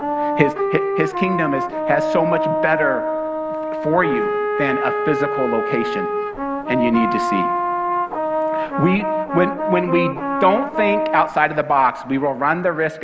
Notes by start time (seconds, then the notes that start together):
0.00 D4
0.55 G4
1.13 F4
1.71 D#4
4.01 G#4
6.36 C#4
6.64 D#4
6.93 F4
8.14 D#4
8.69 C#4
8.99 D#4
9.27 C#4
9.56 D#4
9.85 C4
10.19 C#4
10.72 D#4